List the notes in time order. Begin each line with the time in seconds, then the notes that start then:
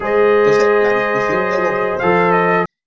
0.00 G#3 G#4 C5 D#5
1.30 F#3
1.99 F3 A4 F5
2.31 D#5